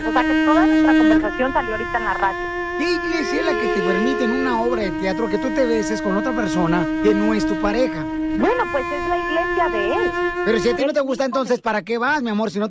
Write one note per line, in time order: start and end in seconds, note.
0.00 1.20 D#4
1.21 4.81 F4
4.82 8.39 D#4
8.39 10.79 F4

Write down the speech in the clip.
O sea, que toda nuestra conversación salió ahorita en la radio. ¿Qué iglesia es la que te permite en una obra de teatro que tú te beses con otra persona que no es tu pareja? Bueno, pues es la iglesia de él. Pero si a ti no te gusta, entonces, ¿para qué vas, mi amor, si no